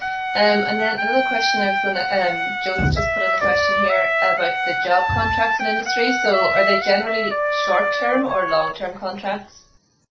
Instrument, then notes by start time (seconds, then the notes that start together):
trumpet
0.00 F#5
0.97 G5
1.94 F#5
2.95 E5
3.40 D5
3.88 E5
4.37 F#5
4.89 A5
5.59 G5
5.85 F#5
6.32 E5
6.81 F#5
7.06 E5
7.30 D5
8.27 C#5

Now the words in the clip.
Um, and then another question I was going to, um, Joseph just put in a question here about the job contracts in industry. So are they generally short term or long term contracts?